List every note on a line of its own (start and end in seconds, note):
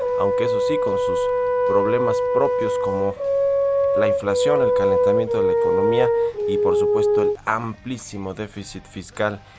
0.00 3.16 B4
3.16 4.22 C#5
4.22 5.26 B4
5.26 6.32 A#4
6.34 7.35 G#4